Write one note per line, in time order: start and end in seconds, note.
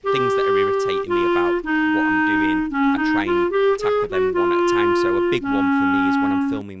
0.03 1.07 G4
1.07 1.61 F4
1.63 2.71 D#4
2.71 2.96 C#4
2.96 3.23 D#4
3.25 3.50 F4
3.50 3.77 G4
3.78 4.05 G#4
4.09 4.32 F#4
4.32 5.40 F4
5.40 6.61 C#4